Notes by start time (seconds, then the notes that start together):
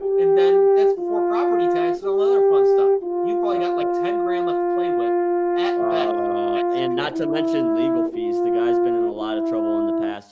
0.00 G4
0.97 F4
2.02 G4
3.01 F4
7.10 E4
8.12 F4
9.16 E4